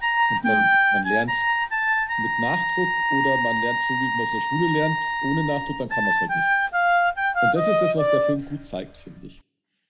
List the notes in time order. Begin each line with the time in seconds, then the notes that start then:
0.00 A#5
0.43 G5
1.04 G#5
1.26 A#5
1.69 A5
2.08 A#5
5.89 A5
6.28 G5
6.71 F5
7.15 G5
7.34 F5
7.54 D#5
7.96 D5